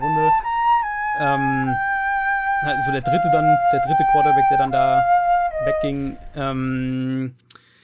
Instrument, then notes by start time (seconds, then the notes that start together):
flute
0.00 A5
0.43 A#5
0.82 G#5
1.65 G5
3.03 F5
3.85 G5
4.70 F5
5.51 D#5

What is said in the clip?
Runde ähm, so der dritte dann, der dritte Quarterback, der dann da wegging. Ähm,